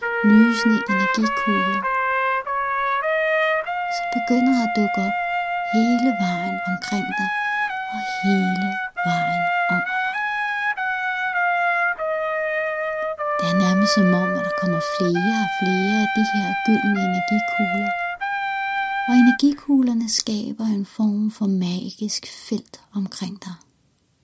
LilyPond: \new Staff \with { instrumentName = "trumpet" } { \time 4/4 \tempo 4 = 99 ais'4. c''8 cis''4 c''4 | cis''4 dis''4 f''2~ | f''2.~ f''16 fis''8 gis''16~ | gis''8. fis''2 f''4~ f''16~ |
f''16 fis''8 gis''4 fis''4 f''4 dis''16~ | dis''4.~ dis''16 d''2~ d''16~ | d''4 g''2. | f''2 g''2 | }